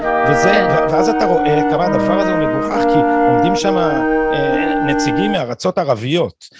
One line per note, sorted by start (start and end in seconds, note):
0.00 1.79 D#3
0.00 0.88 A#3
0.00 0.91 G4
0.00 0.90 D#5
0.88 1.33 D#4
0.88 5.36 A#4
0.88 1.80 F#5
1.33 1.78 D4
1.80 2.26 G3
1.80 2.71 D#4
1.80 2.69 D#5
2.26 2.71 G#3
2.71 3.61 A#3
2.71 3.60 D4
2.71 3.60 F5
3.60 5.36 D#3
3.60 4.46 D#4
3.60 5.36 G5
4.46 5.36 D4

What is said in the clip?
וזה, כן. ואז אתה רואה כמה הדבר הזה הוא מגוחך, כי עומדים שם אה, נציגים מארצות ערביות,